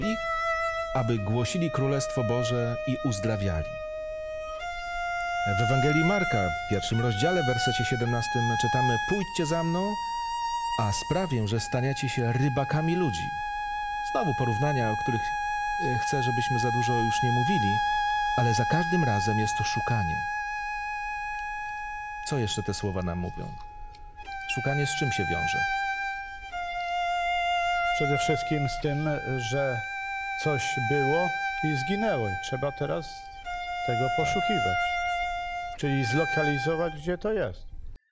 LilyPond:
\new Staff \with { instrumentName = "violin" } { \time 4/4 \tempo 4 = 52 e''4 dis''2. | f''2 fis''4 gis''4 | ais''2 gis''2~ | gis''1~ |
gis''1~ | gis''4 g''2 f''4~ | f''4 g''2.~ | g''4 f''2 g''4 | }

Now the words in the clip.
ich, aby głosili Królestwo Boże i uzdrawiali. W Ewangelii Marka, w pierwszym rozdziale, w wersecie 17 czytamy: Pójdźcie za mną, a sprawię, że staniecie się rybakami ludzi. Znowu porównania, o których e, chcę, żebyśmy za dużo już nie mówili, ale za każdym razem jest to szukanie. Co jeszcze te słowa nam mówią? Szukanie z czym się wiąże? Przede wszystkim z tym, że coś było i zginęło i trzeba teraz tego poszukiwać. Czyli zlokalizować, gdzie to jest.